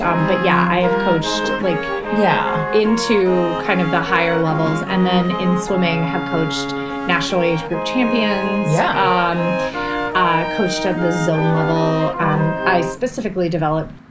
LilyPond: <<
  \new Staff \with { instrumentName = "oboe" } { \time 4/4 \tempo 4 = 148 gis'2 ais'4 c''4 | cis''4 c''4 gis'4 cis''4 | dis''4 f''4 fis''4 f''4 | dis''2 f''2~ |
f''2 g''4 gis''4~ | gis''2 g''4 gis''4 | f''4 g''2 f''4 | g''8 f''8 dis''4 d''8 c''4. | }
  \new Staff \with { instrumentName = "saxophone" } { \time 4/4 dis'4 f'4. dis'4. | gis'8 g'8 gis'4 c''4 ais'4 | gis'2 ais'4 f'4 | ais'4 gis'2.~ |
gis'2 ais'4 c''4~ | c''2 cis''4 c''4 | ais'2. gis'4 | g'4. c''8 b'4 g'4 | }
  \new Staff \with { instrumentName = "trombone" } { \time 4/4 c'2 ais4 gis8 c'8 | cis'4 dis'4 fis'4 f'4 | dis'4 cis'2.~ | cis'4 c'4 cis'2~ |
cis'2. dis'4~ | dis'2 ais'4 dis'4 | f'4 dis'2. | d'4. dis'8 f'8 dis'4. | }
  \new Staff \with { instrumentName = "cello" } { \time 4/4 gis8 g8 f4 g4 gis4 | ais4 gis2 ais4 | c'4 cis'4 ais4 gis4 | fis4 gis4 cis2~ |
cis4 cis'4 ais4 gis4~ | gis2 ais4 c'4 | d'4 dis'2. | b4 c'4 g4 c4 | }
>>